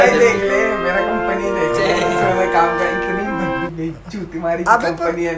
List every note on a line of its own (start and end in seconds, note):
0.00 0.44 G3
0.00 0.92 G4
0.00 0.48 B4
0.00 0.49 D5
0.44 0.90 C4
0.44 1.35 C5
0.44 0.92 D#5
0.92 1.41 A3
0.92 3.24 F4
0.92 1.39 F5
1.35 1.81 A#4
1.35 1.87 D5
1.41 1.86 A#3
1.86 2.30 A3
1.86 2.33 C5
1.86 2.30 F5
2.30 3.22 A#3
2.30 3.25 D5
2.30 3.69 G5
3.24 3.69 C4
3.24 3.69 E4
3.24 3.69 C5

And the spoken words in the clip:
देख। ले मेरा कंपनी देख ले इसमें मैं काम का इतनी भद्दी बेच कंपनी है